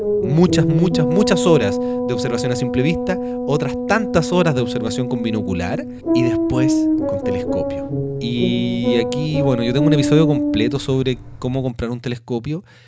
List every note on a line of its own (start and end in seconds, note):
0.00 0.20 G#3
0.20 0.43 F#3
0.47 0.90 E3
0.90 6.02 B3
6.05 6.51 E4
6.51 6.97 D#4
7.00 7.22 C#4
7.22 7.45 B3
7.47 7.89 C#4
7.89 8.35 C#3
8.39 8.82 F#3
8.82 9.29 B3
9.33 9.76 C#4
9.76 10.69 D4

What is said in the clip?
muchas, muchas, muchas horas de observación a simple vista, otras tantas horas de observación con binocular y después con telescopio. Y aquí, bueno, yo tengo un episodio completo sobre cómo comprar un telescopio.